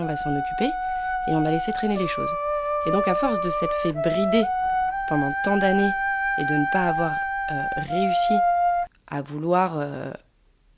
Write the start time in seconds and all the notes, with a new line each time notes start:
0.00 F#5
1.94 D5
3.94 E5
4.42 F#5
4.90 G5
7.87 F5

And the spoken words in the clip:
on va s'en occuper, et on a laissé traîner les choses. Et donc à force de s'être fait brider pendant tant d'années et de ne pas avoir euh, réussi à vouloir euh,